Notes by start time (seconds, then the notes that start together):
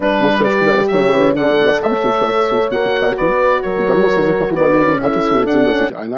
0.00 G3 D4 B4
0.44 G4 D5
0.87 F#3 C#5 E5
1.11 E3
1.35 D3 A4 D5 F#5
1.80 A3 C#5 E5
2.70 A#3 F#4 F#5
3.16 B3 B4 D5
3.62 F#3 A#4 C#5
4.53 B3 B4 D5
4.79 C#4
4.99 E4 A4 E5
5.44 D4 F#5
5.67 C#4